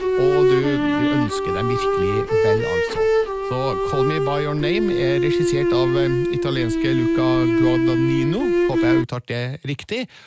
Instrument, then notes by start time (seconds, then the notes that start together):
viola
0.00 F#4
0.62 D4
1.29 G4
2.28 A4
2.59 A#4
2.95 A4
3.25 G4
4.60 F4
6.55 E4
8.39 F4
8.73 E4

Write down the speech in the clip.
og du, du ønsker dem virkelig vel, altså. Så Call Me By Your Name er regissert av eh, italienske Luca Guadagnino, håper jeg har uttalt det riktig,